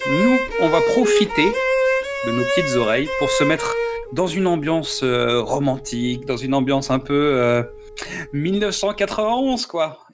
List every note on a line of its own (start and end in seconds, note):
0.00 0.48 C5
0.50 1.01 A#4
1.01 1.26 G#4
1.28 1.53 A#4
1.53 2.02 C5
2.02 3.03 C#5
3.05 3.55 C5
3.55 4.05 A#4
4.05 9.59 G#4